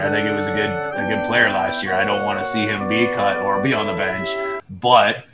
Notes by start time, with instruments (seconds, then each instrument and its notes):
0.00 tuba D4, trombone A4, horn D5, trumpet F#5
0.46 tuba C#4
0.92 tuba B3, trombone D4, trumpet G5
1.43 trombone E4
1.85 tuba A#3, trombone F#4, horn C#5, trumpet F#5
2.77 tuba B3, horn B4, trumpet D5
3.70 tuba C#4, trombone E4, horn A4, trumpet E5
4.18 horn G4